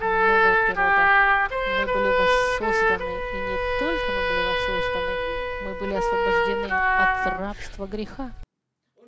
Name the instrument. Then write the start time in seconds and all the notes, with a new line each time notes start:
oboe
0.00 A4
0.75 G4
1.50 C5
1.86 B4
2.61 A4
2.99 B4
5.94 A#4
6.68 F#4